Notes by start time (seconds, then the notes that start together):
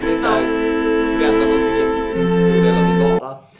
0.00 A3 C4 E4 A4
2.15 F3 A4